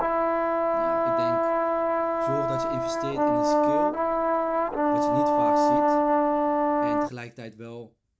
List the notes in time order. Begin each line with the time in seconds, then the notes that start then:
0.00 E4
3.15 D4
3.93 E4
4.73 D4